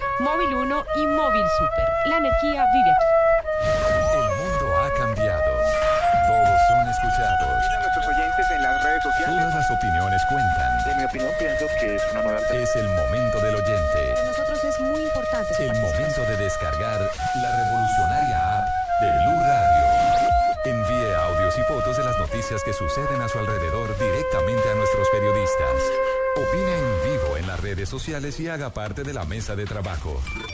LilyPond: \new Staff \with { instrumentName = "flute" } { \time 4/4 \tempo 4 = 70 cis''4 dis''4 e''4 fis''8 e''8 | dis''4 cis''4 dis''4 f''4 | fis''1~ | fis''4 dis''2.~ |
dis''1 | fis''2 f''2 | dis''2 cis''2 | c''1 | }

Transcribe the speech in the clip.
Móvil 1 y Móvil Super. La energía vive aquí. El mundo ha cambiado. Todos son escuchados. a nuestros oyentes en las redes sociales. Todas las opiniones cuentan. En mi opinión, pienso que es una nueva alternativa. Es el momento del oyente. Para nosotros es muy importante su El momento de descargar la revolucionaria app de Blue Radio. Envíe audios y fotos de las noticias que suceden a su alrededor directamente a nuestros periodistas. Opine en vivo en las redes sociales y haga parte de la mesa de trabajo.